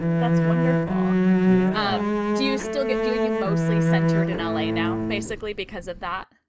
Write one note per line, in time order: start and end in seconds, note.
0.00 0.87 E3
0.89 1.72 F#3
1.72 2.59 G#3
2.62 3.45 A3
3.45 4.32 E3
4.37 5.24 A2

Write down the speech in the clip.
that's wonderful. Yeah. Um, do you still get do you mostly centered in LA now, basically because of that?